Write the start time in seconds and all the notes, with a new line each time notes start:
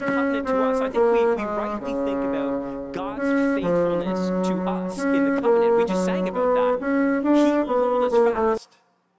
0.00 C#4
0.44 C4
0.94 A#3
1.37 G#3
1.79 C#3
3.15 C#4
3.62 F3
4.04 F#3
4.96 C#4
5.42 A#3
5.87 F#3
6.32 B3
6.80 C#4
7.23 D4
7.66 B3
8.10 A#3
8.34 A3